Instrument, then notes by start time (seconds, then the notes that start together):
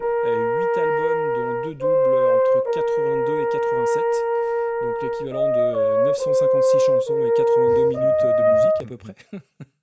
horn
0.00 A#4
1.80 C5
2.65 A#4
5.31 D#5
5.73 C#5
6.18 C5
7.06 A#4
7.94 D#5